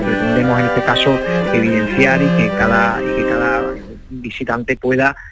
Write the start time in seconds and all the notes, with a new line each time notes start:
0.00 G3 D4 B4 G5
0.19 A3 C5
0.40 B3 G4 D5 F5
0.82 C4 D#5
1.05 C5
1.22 F3 G#4 D5
1.44 G3 G4 B4
1.55 F4
1.64 G#3 D#4 C5
1.88 G3 F4
1.99 G4
2.09 F3 G#4 D5
2.49 G3 G4 B4
2.71 F4
2.92 C4 D#4 G4 C5